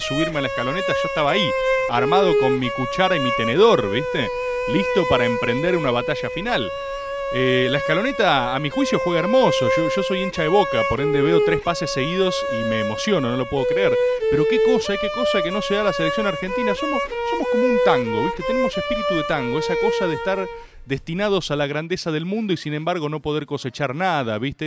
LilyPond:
\new Staff \with { instrumentName = "violin" } { \time 4/4 \tempo 4 = 93 dis''8 cis''4. c''4 gis'4 | cis''4. b'2~ b'8~ | b'2 cis''2~ | cis''4. c''2~ c''8 |
cis''4 gis'4 cis''2~ | cis''4 b'4 a'4 d''4 | cis''4. b'8 cis''8 ais'8 b'4 | ais'8 c''8 d''4 ais'2 | }